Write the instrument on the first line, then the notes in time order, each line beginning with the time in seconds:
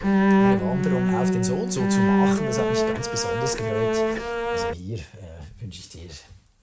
cello
0.02 G3
0.57 F#3
1.78 G3
2.36 A3
2.96 A#3
3.56 A3
4.17 A#3